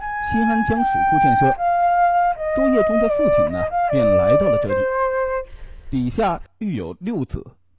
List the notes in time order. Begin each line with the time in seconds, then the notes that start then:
0.00 G#5
0.77 G5
1.57 F5
2.35 D#5
3.09 D5
3.49 D#5
3.70 F5
3.89 D5
4.68 C5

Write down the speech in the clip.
新安江水库建设，周业忠的父亲呢便来到了这里。底下育有六子，